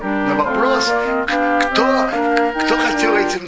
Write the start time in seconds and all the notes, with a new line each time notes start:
0.00 G3 D4 G4 A#4
0.42 A3 C4 F4 C5
0.84 A#3 D5
1.04 C4 D#5
1.27 B3 D4 G4 F5
1.69 C4 D#5
2.10 A#3 D4 A#4 F5
2.53 D#4 G5
2.91 D4
2.97 F4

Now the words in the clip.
Но вопрос, кто, кто хотел этим